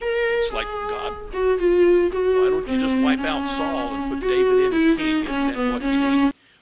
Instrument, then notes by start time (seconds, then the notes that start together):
viola
0.01 A#4
0.50 G#4
1.33 F#4
1.58 F4
2.11 F#4
2.66 C4
3.17 C#4
4.21 F#4
4.71 E4
4.97 D#4
5.27 C#4
5.54 B3
5.80 C#4